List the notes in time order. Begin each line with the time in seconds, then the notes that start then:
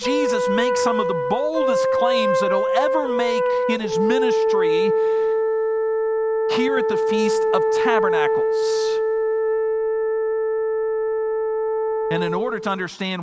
0.01 B4
1.53 C5
3.04 B4
3.80 A4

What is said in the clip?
Jesus makes some of the boldest claims that he'll ever make in his ministry here at the Feast of Tabernacles. And in order to understand